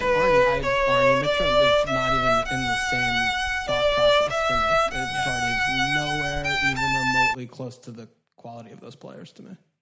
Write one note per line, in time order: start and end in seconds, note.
0.00 0.60 B4
0.62 1.23 C#5
1.23 1.84 D5
1.86 2.45 E5
2.45 3.67 F#5
3.67 4.29 D5
4.29 4.91 E5
4.91 6.43 F#5
6.43 6.74 G5
6.75 7.35 A5